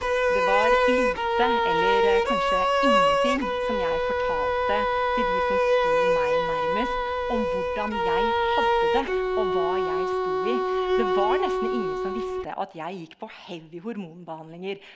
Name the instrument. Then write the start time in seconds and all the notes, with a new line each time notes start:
violin
0.01 B4
1.16 A#4
2.25 C#5
3.40 B4
7.90 A#4
9.07 F#4